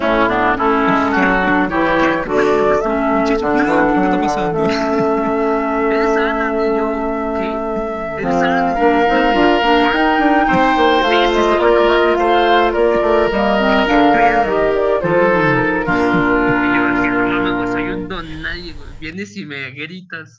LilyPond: <<
  \new Staff \with { instrumentName = "flute" } { \time 4/4 \tempo 4 = 106 e'4 a'2 cis''4 | d''4 e''4 fis''2 | e''1~ | e''2~ e''8 f''4.~ |
f''4. g''2 f''8 | dis''8 d''8 dis''8 f''4 d''4 dis''8~ | dis''8 f''4 dis''8 d''8 c''4 ais'8~ | ais'1 | }
  \new Staff \with { instrumentName = "oboe" } { \time 4/4 cis'8 d'8 e'4 fis'4 g'4 | a'1~ | a'1~ | a'2.~ a'8 ais'8~ |
ais'2~ ais'8 c''4.~ | c''8 ais'4 c''4 ais'4.~ | ais'2~ ais'8 a'4. | f'1 | }
  \new Staff \with { instrumentName = "clarinet" } { \time 4/4 a8 b8 cis'4. d'8 e'4 | fis'4 cis'4 d'2 | cis'1~ | cis'2~ cis'8 c'4 d'8 |
dis'8 f'8 d'8 dis'2 f'8~ | f'2.~ f'8 ais8 | c'8 d'8 ais8 g'4 f'8 dis'4 | d'1 | }
  \new Staff \with { instrumentName = "bassoon" } { \time 4/4 a,4 a8 gis8 fis4 e4 | d4 a4 d8 e8 fis8 d8 | a1~ | a2~ a8 f4 ais8 |
c'8 d'8 ais8 dis'8 d'8 c'8 ais8 a8~ | a8 ais4 a4 ais8 a8 g8~ | g8 d4 dis4 f4. | ais,1 | }
>>